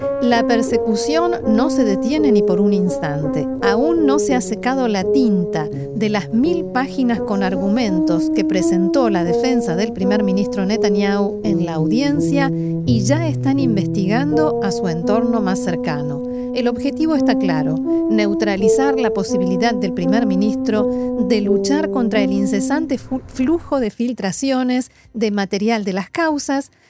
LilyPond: \new Staff \with { instrumentName = "tuba" } { \time 4/4 \tempo 4 = 84 cis'8 c'8 ais4 c'4 gis4 | cis'8 c'8 ais8 gis8 fis4 gis4 | cis4 fis4 b8 cis'8 dis'4 | e'4 ais4 b4 gis4 |
e8 dis8 e4 b,4 e4 | ais4 b2. | c'4 e'4 a4 b4 | c'4 b4 g4 c'4 | }